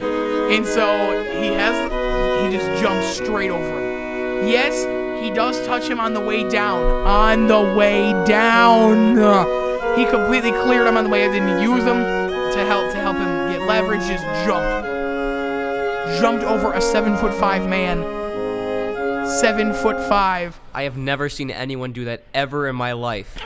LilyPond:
<<
  \new Staff \with { instrumentName = "clarinet" } { \time 4/4 \tempo 4 = 95 gis'4 b'4 cis''4 dis''4 | cis''4 b'2.~ | b'4. dis''2 cis''8~ | cis''8 fis''4 cis''4 dis''4 f''8~ |
f''8 fis''4 gis''4 fis''4 gis''8~ | gis''4. ais''8 gis''4 fis''8 f''8~ | f''2.~ f''8 dis''8~ | dis''2 f''2 | }
  \new Staff \with { instrumentName = "violin" } { \time 4/4 dis'4 gis'4. ais'8 b'4 | ais'4 fis'2.~ | fis'8 dis'4 fis'2~ fis'8~ | fis'4. ais'4 b'4.~ |
b'8 cis''4 b'4 ais'4 dis''8~ | dis''8 cis''2 c''4 gis'8~ | gis'2~ gis'8 ais'4. | gis'1 | }
  \new Staff \with { instrumentName = "horn" } { \time 4/4 b4 dis'4 e'4 fis'4~ | fis'8 e'8 dis'2.~ | dis'4. b2 cis'8~ | cis'4. fis'2 gis'8~ |
gis'8 fis'4. f'8 fis'4.~ | fis'8 f'4 fis'8 f'8 dis'4 cis'8~ | cis'1~ | cis'4 c'4 cis'4 c'4 | }
  \new Staff \with { instrumentName = "bassoon" } { \time 4/4 gis2 cis4 b,4 | fis,4 b,2.~ | b,2~ b,8 b4.~ | b8 ais4 fis4 b4 ais8 |
gis8 ais4 b8 cis'8 fis4 b8~ | b8 cis'4 fis4 gis4 cis8~ | cis4. cis'8 c'8 ais8 gis8 fis8 | gis4 gis,4 cis2 | }
>>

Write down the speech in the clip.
And so he has, he just jumps straight over him. Yes, he does touch him on the way down. On the way down, he completely cleared him on the way. I didn't use him to help to help him get leverage. Just jumped, jumped over a seven foot five man. Seven foot five, I have never seen anyone do that ever in my life.